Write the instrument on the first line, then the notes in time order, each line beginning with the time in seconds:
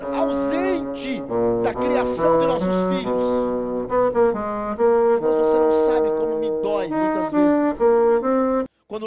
bassoon
0.01 C#3
1.28 A#2
1.74 B2
2.16 E3
2.59 F#3
3.02 B2
3.88 B3
4.13 A#3
4.33 G#3
4.77 A#3
5.19 D#3
6.89 D#4
7.31 D4
7.78 A#3
8.21 C4